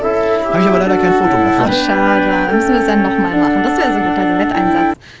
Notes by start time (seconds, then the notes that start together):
0.00 C#4 E4 A4 E5
0.44 G4
0.83 D4 F#4 A4 F#5
1.23 C#4 E4
1.65 B3 D4 B4 G5
2.47 A3 C#4 A4
3.30 D4 F#5
4.51 E4 G5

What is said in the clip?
Habe ich aber leider kein Foto mehr von. Ach, schade. Dann müssen wir das ja nochmal machen. Das wäre so gut, also Wetteinsatz.